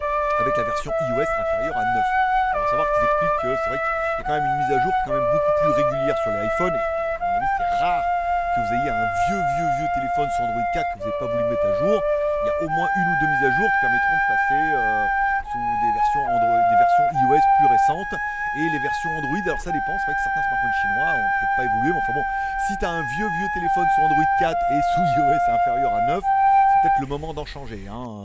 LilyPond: \new Staff \with { instrumentName = "flute" } { \time 4/4 \tempo 4 = 71 d''4 e''4 fis''4 d''4 | e''4 fis''4 d''4 e''4~ | e''8 f''16 g''16 f''2.~ | f''4 d''2 g''4~ |
g''2~ g''16 gis''4 f''8.~ | f''16 g''4 gis''2 g''8.~ | g''2. gis''4 | g''4 f''2 g''4 | }